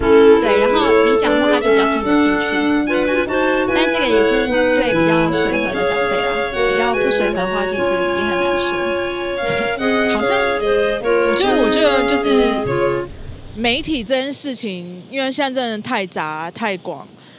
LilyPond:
<<
  \new Staff \with { instrumentName = "violin" } { \time 4/4 \tempo 4 = 147 a'4 b'4 cis''4 d''4 | e''4 fis''2 gis''16 fis''16 gis''8 | a''4 gis''4 fis''2 | gis''4 fis''8 gis''8 f''2 |
fis''4 gis''4 ais''4 gis''4~ | gis''2. f''4 | fis''4 f''4 dis''4 cis''4 | dis''4 f''4 dis''4 cis''4 | }
  \new Staff \with { instrumentName = "clarinet" } { \time 4/4 e'2 a'4. gis'8 | a'2. b'4 | c''4 b'4 cis''4 b'4~ | b'4 cis''2.~ |
cis''4 b'4 cis''2~ | cis''1 | dis''4 cis''4 c''4 ais'4 | gis'1 | }
  \new Staff \with { instrumentName = "clarinet" } { \time 4/4 cis'4 e'2 d'4 | cis'4 d'2 f'8 fis'16 f'16 | fis'4. e'4. dis'4 | e'2 gis'2 |
fis'4. f'8 fis'4 f'4~ | f'2. ais'4 | gis'2. f'4 | dis'4 cis'4 c'4 f'4 | }
  \new Staff \with { instrumentName = "tuba" } { \time 4/4 a4 gis4 a4 b4 | a4 d'2. | dis'4 e'4 a4 b4 | e4 a8 b8 cis'2 |
ais4 gis4 fis4 cis'4~ | cis'1 | c'4 cis'4 gis4 ais4 | c'4 cis'4 gis4 cis4 | }
>>